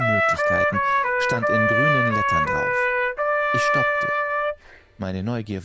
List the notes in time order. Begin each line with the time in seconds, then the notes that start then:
0.00 E5
0.37 D5
0.73 C#5
1.03 B4
1.41 D5
2.10 C#5
2.45 B4
3.17 D5